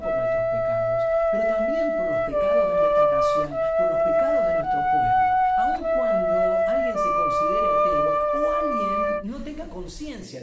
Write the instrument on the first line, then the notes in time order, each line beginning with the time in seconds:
flute
0.00 E5
2.30 D5
3.50 E5
4.62 F#5
5.80 E5
6.94 D5